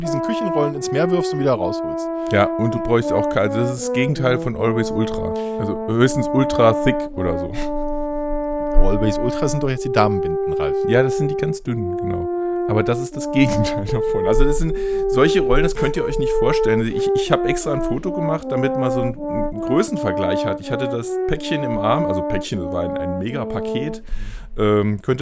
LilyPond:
\new Staff \with { instrumentName = "horn" } { \time 4/4 \tempo 4 = 80 e'4 fis'4 e'2 | d'8 cis'8 b8 e8 a2 | d'4. cis'8 d'2~ | d'4 g'2~ g'8 f'8~ |
f'4. d'4 a'4 g'8~ | g'4 a'16 ais'16 a'4 g'8 f'8 e'8 | d'8 c'4 d'8 e'8 d'4 cis'8 | fis'8 d'4. cis'4 a4 | }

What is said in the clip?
diesen Küchenrollen ins Meer wirfst und wieder rausholst. Ja, und du bräuchst auch, also das ist das Gegenteil von Always Ultra. Also höchstens Ultra Thick oder so. Always Ultra sind doch jetzt die Damenbinden, Ralf. Ja, das sind die ganz dünnen, genau. Aber das ist das Gegenteil davon. Also das sind solche Rollen, das könnt ihr euch nicht vorstellen. Ich, ich habe extra ein Foto gemacht, damit man so einen, einen Größenvergleich hat. Ich hatte das Päckchen im Arm, also Päckchen, das war ein, ein Mega-Paket. Ähm, könnt